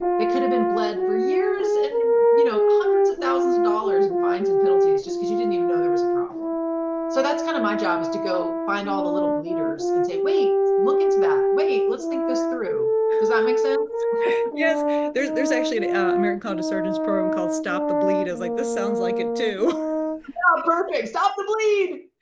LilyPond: \new Staff \with { instrumentName = "horn" } { \time 4/4 \tempo 4 = 95 f'4. fis'4 gis'8 ais'4 | gis'8 g'8 f'4 g'8 f'8 g'4 | f'2 e'2~ | e'2 d'4 e'8 f'8 |
g'2. e'4 | a'2 ais'4 d'4 | dis'4 f'4 dis'2 | d'4 ais2 dis'4 | }